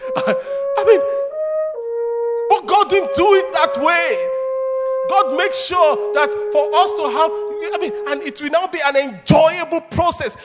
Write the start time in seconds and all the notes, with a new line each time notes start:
0.00 C5
0.43 C#5
1.30 D#5
1.74 A#4
2.63 G#4
2.86 C#5
3.30 C5
3.49 C#5
3.94 C5
5.73 G#4